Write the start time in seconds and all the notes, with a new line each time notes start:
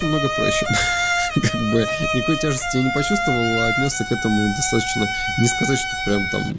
0.00 D#5
0.65 F5
1.29 D#5
2.60 F5
3.90 F#5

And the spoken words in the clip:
намного проще. как бы никакой тяжести я не почувствовал, а отнесся к этому достаточно, не сказать, что прям там,